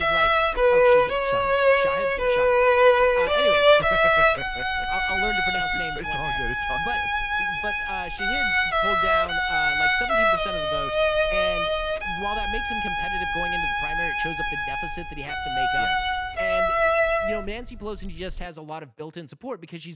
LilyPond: \new Staff \with { instrumentName = "violin" } { \time 4/4 \tempo 4 = 110 e''4 b'4 cis''2 | b'2 d''4 e''4 | fis''2. gis''4~ | gis''2. fis''4 |
e''4 fis''4. e''8 dis''4~ | dis''2 gis''2~ | gis''1 | fis''2 e''2 | }